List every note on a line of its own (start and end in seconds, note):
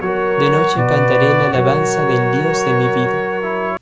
0.00 0.76 F#3
0.00 3.42 F#4
0.00 0.76 A#4
0.00 0.76 C#5
0.76 1.52 B2
0.76 1.52 B4
0.76 1.53 D5
1.53 3.77 F#3
1.53 3.77 A#4
1.53 3.77 C#5
3.42 3.77 E4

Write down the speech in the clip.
de noche cantaré la alabanza del Dios de mi vida.